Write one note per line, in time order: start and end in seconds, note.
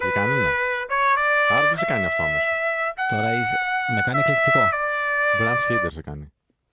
0.00 0.88 B4
0.89 1.16 C#5
1.16 1.75 D5
1.77 2.95 E5
2.97 4.13 F#5
4.13 4.72 E5
4.72 5.89 D5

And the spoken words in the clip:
Για κανένα. Άρα τι σε κάνει αυτό αμέσως; Τώρα είσαι... με κάνει εκλεκτικό. Brunch hater σε κάνει.